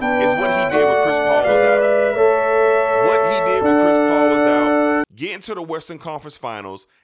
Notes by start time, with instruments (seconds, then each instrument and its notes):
0.00 tuba B3, trombone D4, horn B4, trumpet G5
0.38 trombone E4, horn C#5
0.70 tuba A3, trombone F#4, horn D5, trumpet F#5
1.08 trombone D4
1.43 tuba G#3, trombone B4, trumpet F5
1.81 trumpet E5
2.14 tuba A3, trombone A4, horn C#5
3.61 tuba D4, horn D5, trumpet F#5